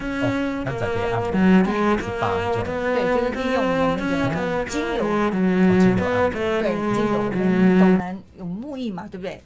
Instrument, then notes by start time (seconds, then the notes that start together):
cello
0.00 C#4
0.67 A#3
1.33 F#3
1.65 G#3
2.00 A#3
2.65 B3
3.34 C4
3.98 C#4
4.33 B3
4.68 A#3
4.99 G#3
5.32 F#3
5.98 B3
6.33 A3
6.64 G#3
7.34 F#3